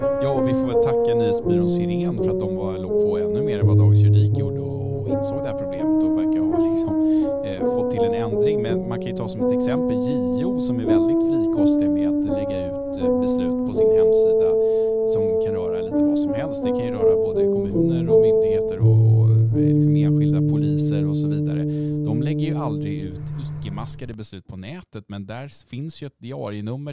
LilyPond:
\new Staff \with { instrumentName = "tuba" } { \time 4/4 \tempo 4 = 83 cis'8 c'8 ais4 f4 fis4 | gis4 gis,4 cis4 cis'4 | dis'4 e'8 dis'8 cis'8 b8 ais8 gis8 | fis4 b2 e'4 |
d'4 cis'4 b4 a4~ | a2 d'8 cis'8 b8 a8 | g8 e8 a4 a,4 d4~ | d1 | }